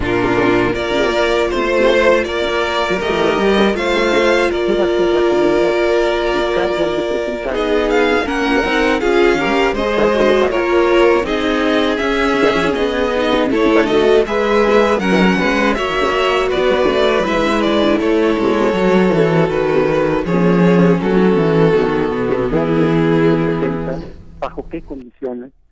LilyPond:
<<
  \new Staff \with { instrumentName = "violin" } { \time 4/4 \tempo 4 = 80 ais'4 d''4 c''4 d''4 | dis''4 f''4 d''2~ | d''2 dis''8 f''8 fis''4 | f''4 dis''4 cis''4 dis''4 |
e''4 dis''4 cis''8 dis''8 e''4 | fis''4 e''4 d''4 e''8 d''8 | cis''2 b'4 cis''4 | a'2 gis'2 | }
  \new Staff \with { instrumentName = "violin" } { \time 4/4 f'4 ais'4 c''4 ais'4~ | ais'4 c''4 ais'2~ | ais'2 gis'4 ais'4 | gis'8 ais'8 c''4 ais'4 gis'4~ |
gis'2 a'4 b'4 | ais'8 b'8 cis''4 b'2 | a'2. gis'4 | fis'2 e'2 | }
  \new Staff \with { instrumentName = "viola" } { \time 4/4 d'4 f'2. | g'4 f'2.~ | f'2 dis'4 cis'8 dis'8 | f'8 g'8 gis'8 fis'8 f'4 dis'4 |
cis'4. dis'8 e'8 fis'8 gis'4 | cis'4 fis'2 e'4~ | e'4 fis'2 cis'4~ | cis'4 b2. | }
  \new Staff \with { instrumentName = "cello" } { \time 4/4 ais,4 ais4 a4 ais4 | a8 g8 a4 ais2~ | ais2 b4 ais8 c'8 | cis'4 gis4 ais4 c'4 |
cis'4 b4 a4 gis4 | fis8 gis8 ais4 b8 a8 gis4 | a8 gis8 fis8 e8 dis4 f4 | fis8 e8 dis8 b,8 e2 | }
>>